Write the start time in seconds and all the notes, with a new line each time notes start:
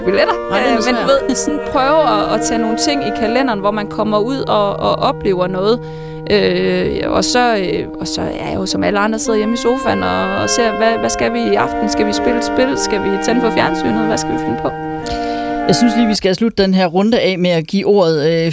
0.00 A#3 F4 A#4 D5
0.58 G#3
1.15 G3 A#3 D#5
1.74 D#3 D#4
2.34 A#3 F5
2.91 D4
3.46 D#3 D#4 G5
6.94 D#4
8.69 D4
9.24 C4 C5
9.81 A#3
10.41 G#3 F5
11.55 A#3 D4 A#4
12.12 G#3
12.68 G3 D#4 G5
13.26 F3
13.86 D#3
15.01 A#3 D4 F5
15.59 G#4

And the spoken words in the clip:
billetter. Ej, men du ved, sådan prøve at, at tage nogle ting i kalenderen, hvor man kommer ud og, og oplever noget. Øh, og, så, øh, og så er jeg jo som alle andre sidder hjemme i sofaen og, og ser, hvad, hvad skal vi i aften? Skal vi spille et spil? Skal vi tænde for fjernsynet? Hvad skal vi finde på? Jeg synes lige, vi skal slutte den her runde af med at give ordet øh,